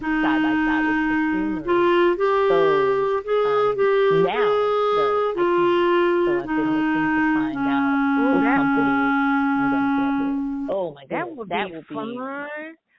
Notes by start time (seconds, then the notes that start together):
0.00 D#4
1.65 F4
2.16 G4
3.23 G#4
3.75 G4
4.32 G#4
5.34 F4
6.43 D#4
7.51 C#4